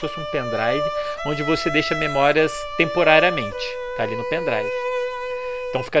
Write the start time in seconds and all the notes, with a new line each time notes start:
0.00 D5
1.17 E5
2.37 D5
3.51 B4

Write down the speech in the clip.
fosse um pendrive, onde você deixa memórias temporariamente. Está ali no pendrive. Então fica